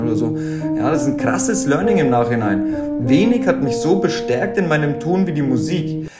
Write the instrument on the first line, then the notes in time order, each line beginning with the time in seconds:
tuba
0.00 D#3
0.60 D#4
0.92 D4
1.18 C4
1.82 A#3
2.41 D#4
2.72 D4
3.05 C4
3.63 A#3
5.43 D#3